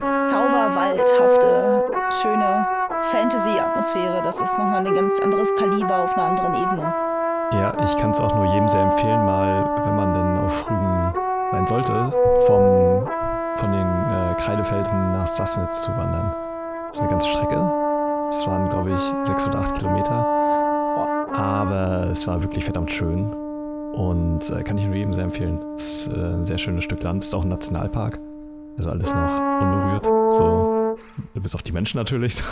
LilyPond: \new Staff \with { instrumentName = "trombone" } { \time 4/4 \tempo 4 = 62 cis'4 b4 fis'4 e'4~ | e'8 fis'8 g'4 fis'4 e'4 | d'2. e'8 fis'8~ | fis'8 b4 e'2~ e'8~ |
e'4. d'2 cis'8~ | cis'8 d'4. cis'8 d'4.~ | d'1~ | d'2 cis'4 a4 | }